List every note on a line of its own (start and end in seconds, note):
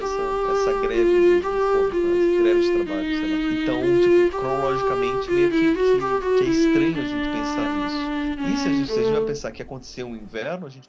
0.00 0.93 G4
0.93 1.41 F4
1.42 1.90 G4
1.92 2.86 F4
2.86 3.81 D#4
3.81 4.29 F4
4.32 5.28 G4
5.28 5.51 F4
5.51 5.75 E4
5.75 5.99 F#4
6.00 6.21 G4
6.21 6.45 F#4
6.45 6.93 E4
6.94 8.37 D4
8.37 8.85 C#4
8.88 9.36 A3